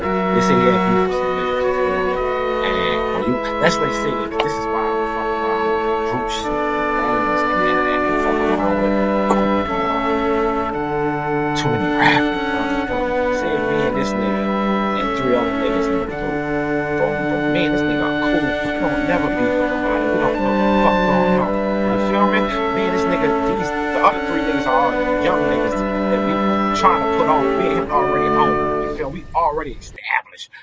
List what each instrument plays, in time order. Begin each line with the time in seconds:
0.00 cello F#3 F#4, saxophone A#4, oboe E5
1.07 cello B3, saxophone B4, oboe D#5
1.62 oboe C#5
2.15 cello A3, oboe D#5
3.21 cello G#3 E4, oboe E5
4.29 cello A3, saxophone A4, oboe C#5
6.43 cello B3 D4, oboe D5
7.53 saxophone F#4
8.06 cello A3
8.58 cello G3, saxophone B4, oboe E5
9.65 cello A3 C#4, saxophone A4
10.72 cello D3 D4, oboe F#5
11.80 cello D4
12.34 cello C#4
12.87 cello B3, saxophone B4
13.39 cello A3
13.92 cello G3, oboe E5
14.99 cello A3 C#4, saxophone A4
16.08 cello D3 D4, oboe F#5
18.22 cello D4
18.77 cello C#4
19.33 cello B3, saxophone B4
19.86 cello A3
20.33 cello G3, saxophone C5, oboe A5
20.91 cello F#3
21.40 cello G3, saxophone B4, oboe E5
22.49 cello A3 C#4, saxophone A4
23.58 cello D4, oboe F#5
24.13 cello C#4
24.67 cello B3, saxophone B4
25.17 cello A3
25.71 cello G3, oboe E5
26.77 cello A3 C#4, saxophone A4
27.33 saxophone G4
27.87 cello D3 A3, saxophone F#4, oboe D5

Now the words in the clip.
They say he had beef with some niggas, you feel me? And when you let's let's say this. This is why I don't fuck around with group shit and gangs and and, and fuck around with uh too many rappers, bro. Because say if me and this nigga and three other niggas in a group Boom, boom. Me and this nigga are cool. We don't never beef with nobody. We don't even know what the fuck going on. You feel me? Me and this nigga, these the other three niggas are all young niggas that we trying to put on. Me and him already on. You feel? We already established.